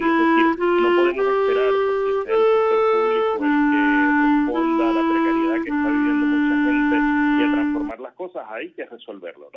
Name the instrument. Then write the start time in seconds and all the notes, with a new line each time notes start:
clarinet
0.00 E4
0.57 F4
1.14 G4
2.26 A4
3.38 D4
4.51 E4
5.67 D4